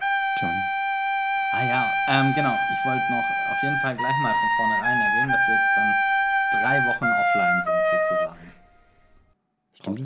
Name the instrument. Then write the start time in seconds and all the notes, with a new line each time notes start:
trumpet
0.00 G5
3.97 A#5
4.83 G#5
5.27 G5
7.01 F5
7.65 D#5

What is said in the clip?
John. Ah ja, ähm, genau. Ich wollte noch auf jeden Fall gleich mal von vornherein erwähnen, dass wir jetzt dann drei Wochen offline sind, sozusagen. Brauchst das?